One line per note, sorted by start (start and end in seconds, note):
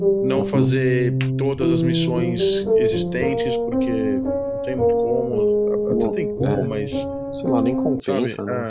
0.00 0.52 G3
0.52 1.59 C3
1.60 2.13 E3
2.14 2.38 F3
2.38 2.65 G3
2.65 2.92 A3
2.92 3.19 F3
3.20 3.70 A#3
3.70 4.24 C4
4.24 4.77 C#4
4.78 5.30 A#3
5.30 6.36 G#3
6.39 6.91 C#3
6.91 7.44 C#4
7.44 7.97 C4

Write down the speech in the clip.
não Uhum. fazer todas as missões existentes, porque não tem muito como. Até Não- tem como, é. mas Sei lá, nem sabe? compensa, né?